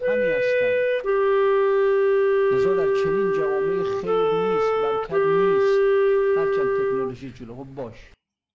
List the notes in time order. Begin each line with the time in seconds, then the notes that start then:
0.00 B4
1.03 G4
4.04 A4
5.10 G4